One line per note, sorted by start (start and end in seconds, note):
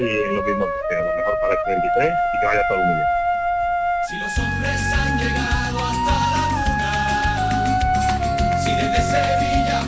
0.00 0.81 C#5
0.81 1.63 D#5
1.63 4.06 F5
4.06 5.71 G#5
5.73 6.55 A#5
6.55 7.36 G#5
7.36 8.18 F#5
8.19 9.82 F5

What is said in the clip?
y lo mismo deseo, lo mejor para este 23 y que vaya todo muy bien. Si los hombres han llegado hasta la luna, si desde Sevilla